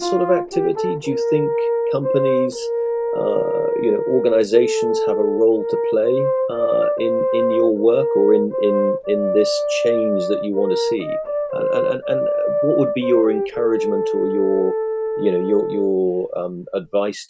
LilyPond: \new Staff \with { instrumentName = "horn" } { \time 4/4 \tempo 4 = 120 f'4 g'8 a'8 ais'2 | c''4 ais'2.~ | ais'4 a'2 ais'4 | c''4 d''4 c''4. ais'8~ |
ais'4 c''4 d''2~ | d''4 ais'4 dis''8 d''8 c''4 | d''2 c''8 g'8 a'4~ | a'1 | }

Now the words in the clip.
sort of activity? Do you think companies uh, you know organizations have a role to play uh, in in your work or in in in this change that you want to see. And and and what would be your encouragement or your you know your your um, advice